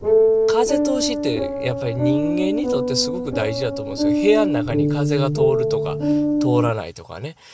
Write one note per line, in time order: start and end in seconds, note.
0.02 0.68 A3
0.68 1.35 D4
1.36 1.98 C#4
1.98 2.63 D4
2.63 3.29 B3
3.32 3.97 C#4
3.97 4.64 D4
4.70 5.35 D3
5.35 5.99 A3
5.99 6.66 D4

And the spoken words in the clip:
風通しってやっぱり人間にとってすごく大事だと思うんですよ。部屋の中に風が通るとか通らないとかね。